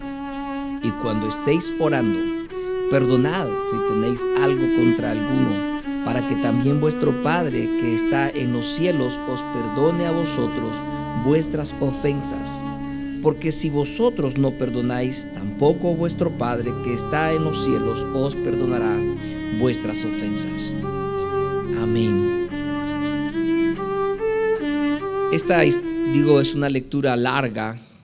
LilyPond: \new Staff \with { instrumentName = "viola" } { \time 4/4 \tempo 4 = 72 cis'4 d'4 e'4 fis'4 | g'4 fis'8 e'8 d'4 cis'4 | b4 e'4 d'2~ | d'2 cis'2 |
d'1 | g'2 f'4 dis'4~ | dis'4 g'4 f'4 d'4 | e'8 g'8 a'8 d'8 g'8 f'8 e'4 | }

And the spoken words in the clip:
Y cuando estéis orando, perdonad si tenéis algo contra alguno, para que también vuestro Padre que está en los cielos os perdone a vosotros vuestras ofensas. Porque si vosotros no perdonáis, tampoco vuestro Padre que está en los cielos os perdonará vuestras ofensas. Amén. Esta, digo, es una lectura larga,